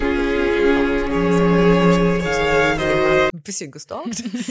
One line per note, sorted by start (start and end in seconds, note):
0.00 2.20 C#4
0.00 1.11 C#4
0.00 1.09 F4
0.00 1.10 G#4
1.09 2.23 F3
1.09 2.19 G#4
1.09 2.22 C#5
2.19 3.30 D#3
2.19 2.75 G#4
2.19 2.75 C#5
2.19 2.78 F5
2.77 3.30 F#4
2.77 3.30 C5
2.77 3.30 D#5